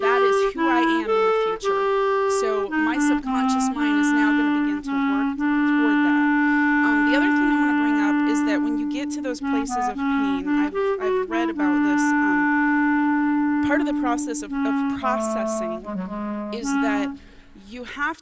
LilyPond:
\new Staff \with { instrumentName = "clarinet" } { \time 4/4 \tempo 4 = 112 g'4 e'4 a'4 g'4~ | g'4 dis'8 d'8 c'4 d'4~ | d'4 cis'4 d'2~ | d'1~ |
d'4. cis'8 b8 cis'4 d'8 | g'8 fis'8 e'8 d'2~ d'8~ | d'2. cis'4 | a4. gis16 fis16 gis4 cis'4 | }